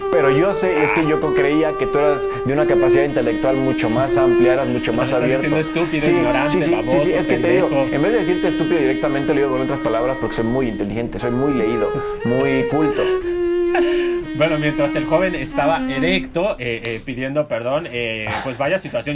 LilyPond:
\new Staff \with { instrumentName = "viola" } { \time 4/4 \tempo 4 = 118 g'4 a'4 g'8 fis'8 g'4~ | g'4 f'4 dis'2 | f'4 dis'2. | d'4 dis'2.~ |
dis'1~ | dis'2 gis'2 | ais'4 gis'8 fis'8 f'2 | dis'2~ dis'8 cis'8 c'4 | }